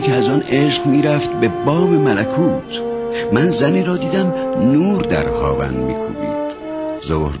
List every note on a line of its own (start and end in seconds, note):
0.00 0.43 G4
0.43 1.74 F4
1.74 2.18 G4
2.18 2.62 C4
2.62 3.92 A#3
3.92 4.79 C4
4.84 5.70 A#3
5.70 6.12 A3
6.12 6.56 D4
6.59 6.99 D#4